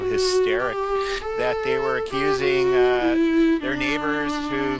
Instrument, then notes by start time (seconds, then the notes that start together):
viola
0.00 F#4
0.59 G4
1.21 A4
2.11 G4
2.39 F#4
3.01 E4
3.60 D4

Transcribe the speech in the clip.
hysteric that they were accusing uh, their neighbors who